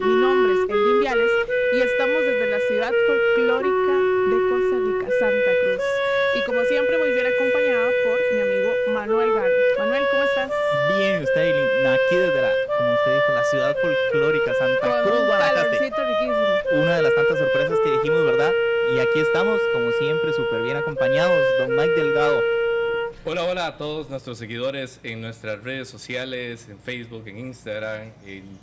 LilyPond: \new Staff \with { instrumentName = "clarinet" } { \time 4/4 \tempo 4 = 83 fis'4 gis'8 ais'8 b'2 | ais'4 fis'2 b'4 | cis''4 b'2.~ | b'8 a'8 b'8 cis''4 d''4 c''8~ |
c''4. d''4. c''8 ais'8 | c''8 d''4. dis''8 d''8 c''8 ais'8 | c''8 a'8 ais'2.~ | ais'4 c''4 ais'2 | }